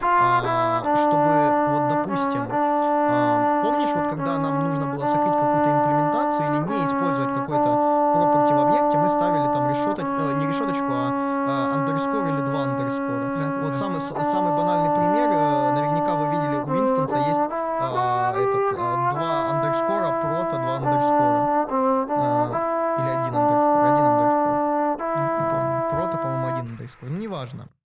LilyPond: \new Staff \with { instrumentName = "trombone" } { \time 4/4 \tempo 4 = 72 f'8 e'8 d'4. cis'8 d'4~ | d'4 cis'4 d'2 | cis'4 d'2. | cis'1~ |
cis'4 d'2. | c'8 d'8 e'8 fis'8 g'8 f'8 e'4~ | e'4 d'4 c'8 d'8 e'4 | d'2 e'2 | }